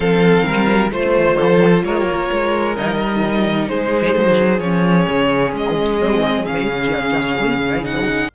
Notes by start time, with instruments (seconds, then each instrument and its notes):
0.00 cello F3, viola C4, violin A4 F5
0.45 cello G3, violin A#4
0.91 cello A3, viola F4, violin C5
1.37 cello F3, violin A4
1.83 cello A#3, violin A#4 C#5
2.32 cello G#3
2.76 cello G3, viola D#4, violin D#5
3.68 cello G#3, violin G#4 C5
4.16 cello F#3
4.59 cello F3, viola C#4, violin C#5
5.08 cello C#3
5.52 cello G#3, violin D#5
6.00 viola C4
6.45 cello C#3, viola C#4, violin F5
7.83 viola D#4, violin F#5